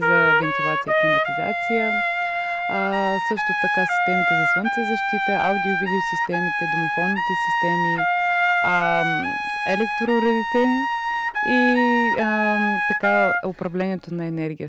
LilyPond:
\new Staff \with { instrumentName = "trumpet" } { \time 4/4 \tempo 4 = 143 ais'4 cis''4 dis''4 f''4~ | f''2. ais''4 | gis''4~ gis''16 f''4.~ f''16 g''4~ | g''2 ais''4 gis''4~ |
gis''4 ais''2 f''4~ | f''4 fis''4 gis''2 | ais''2. gis''4 | ais''4 gis''2 f''4 | }